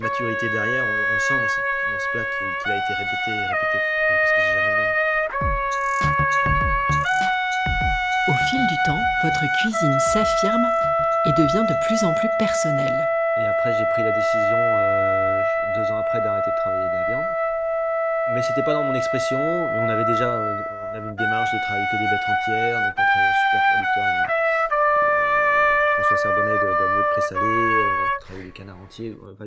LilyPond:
\new Staff \with { instrumentName = "trumpet" } { \time 4/4 \tempo 4 = 68 cis''2. fis''4 | dis''2 cis''2 | fis''2. e''4~ | e''1~ |
e''1~ | e''1 | fis''2 g''4 fis''8 e''8 | d''2. cis''4 | }